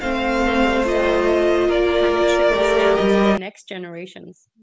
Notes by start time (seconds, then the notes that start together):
0.00 A3 C4 C5 F5
0.85 F4 D#5
1.67 A#3 A#4 D5
2.54 A3 G4
2.94 G3 D#5